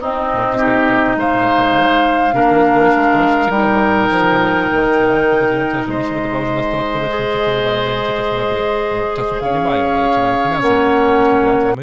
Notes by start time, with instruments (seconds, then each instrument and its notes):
0.00 clarinet C4, bassoon C4, oboe D#4, flute D#5
0.57 clarinet D#4, oboe G4
1.16 bassoon G#3, oboe C5, flute F5
2.32 bassoon A#3, clarinet D4, oboe A#4
2.95 bassoon G#3
3.49 bassoon G3, clarinet D#4, flute G5
4.10 bassoon F3
4.71 bassoon D#3
5.86 bassoon G#3, oboe C5, flute D#5
7.08 clarinet G#4
9.39 bassoon C#4, oboe C#5, flute F5
10.57 bassoon A#3, clarinet C#4, flute F#5